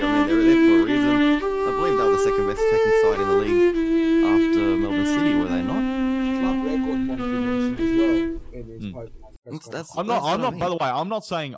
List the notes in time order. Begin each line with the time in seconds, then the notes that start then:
0.00 D4
0.28 E4
0.87 D4
1.40 G4
2.56 A4
3.15 G4
3.47 F4
3.73 E4
4.89 D4
5.46 C4
7.17 B3
7.78 E4